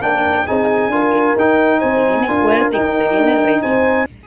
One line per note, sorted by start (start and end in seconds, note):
0.00 0.45 A#3
0.00 0.46 D4
0.00 0.45 A#4
0.00 0.46 G5
0.45 0.87 C4
0.45 0.91 D#4
0.45 0.90 G#4
0.45 1.37 G#5
0.87 1.33 D4
0.87 1.37 F4
0.87 1.79 A#4
1.36 1.81 D#4
1.36 2.27 D#4
1.36 1.80 G5
1.79 2.27 C4
1.79 2.24 C5
1.79 2.70 G#5
2.26 2.73 D4
2.26 2.72 F4
2.26 3.62 A#4
2.72 4.06 D#4
2.72 3.16 D#4
2.72 3.62 G5
3.16 3.62 D4
3.62 4.06 C4
3.62 4.06 C5
3.62 4.06 G#5